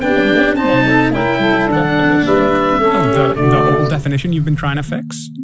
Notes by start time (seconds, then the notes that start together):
0.00 B3 D4 G4 G5
0.55 C4 D#4 C5 A5
0.83 A4
1.12 C#4 E4 A#4 G5
1.39 A4
1.66 D4 F#5
2.25 G3 B4 E5
2.78 A3 C#4 A4
3.09 G4
3.35 D3 A3 F#4 D5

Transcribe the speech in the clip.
And then they would point to this definition. Oh, the, the old definition you've been trying to fix?